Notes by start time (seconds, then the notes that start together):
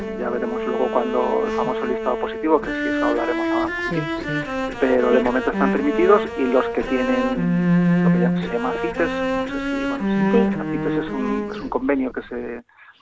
0.00 A3
2.66 D4
3.16 E4
3.67 F4
3.94 E4
4.23 D4
4.45 C4
4.72 A#3
4.99 A3
5.28 A#3
5.53 G3
5.76 A3
6.27 A#3
6.86 C4
7.36 F3
8.45 A#3
8.95 C4
9.48 C#4
10.00 G3
10.54 D#3
11.07 G#3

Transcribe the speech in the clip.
Ya veremos luego cuando el famoso listado positivo, que sí, eso hablaremos ahora un poquitín. Pero de momento están permitidos y los que tienen lo que se llama CITES, no sé si, bueno, sí, la CITES es un, es un convenio que se,